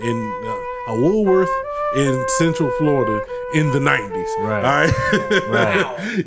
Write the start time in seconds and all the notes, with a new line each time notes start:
0.00 B4
1.25 C5
1.63 D5
2.04 C5
2.44 B4
2.84 C5
3.27 B4
4.09 A4
4.49 C5